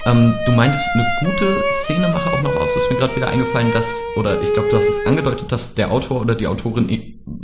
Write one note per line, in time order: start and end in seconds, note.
0.00 0.61 D#5
0.63 1.24 F5
1.24 1.83 C#5
1.83 2.13 D#5
2.13 2.43 C#5
2.43 3.04 B4
3.06 4.26 A#4
4.26 5.47 G#4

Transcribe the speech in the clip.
Ähm, du meintest, eine gute Szene mache auch noch aus. Ist mir gerade wieder eingefallen, dass, oder ich glaube, du hast es angedeutet, dass der Autor oder die Autorin e